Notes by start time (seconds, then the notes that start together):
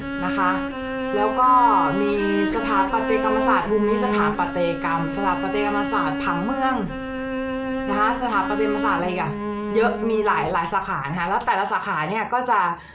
0.00 C#4
0.71 C4
1.44 C#4
2.17 D#4
2.56 C#4
2.88 C4
3.64 G#3
4.34 C#4
6.87 C4
8.30 C#4
9.01 G#3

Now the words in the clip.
นะคะแล้วก็มีสถาปัตยกรรมศาสตร์ภูมิสถาปัตยกรรม สถาปัตยกรรมศาสตร์ผังเมืองนะคะสถาปัตยกรรมศาสตร์อะไรกันเยอะมีหลายหลายสาขานะคะแล้วแต่ละสาขาเนี่ยก็จะ